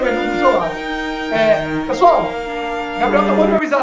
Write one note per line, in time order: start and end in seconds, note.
0.00 0.59 D4
0.00 0.57 F4
0.00 3.04 A#4
0.00 0.60 F5
0.59 1.31 D#4
0.59 2.46 D#4
0.59 1.89 G5
1.34 1.88 D#3
1.88 3.02 A#3
1.88 3.59 F5
2.46 3.59 D4
3.04 3.59 G3
3.04 3.59 G#4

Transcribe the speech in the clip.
mesmo do seu lado. É, pessoal, Gabriel acabou de me avisar